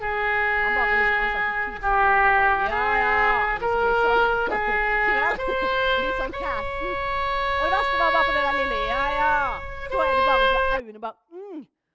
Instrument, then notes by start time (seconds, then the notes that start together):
oboe
0.00 G#4
1.82 G4
2.69 G#4
3.61 A#4
4.49 G#4
5.38 C5
6.32 C#5
9.90 C5